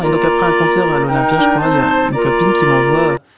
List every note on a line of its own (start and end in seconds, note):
0.00 1.07 A#3
0.00 1.07 F4
0.00 1.06 D5
0.00 1.08 A#5
1.07 2.14 D#4
1.07 1.35 D#4
1.07 1.60 A#4
1.07 1.57 G5
1.36 1.62 D4
1.57 2.14 C4
1.57 2.11 C5
1.57 2.10 A5
2.11 3.17 A#3
2.11 3.17 F4
2.11 3.17 D5
2.11 3.17 A#5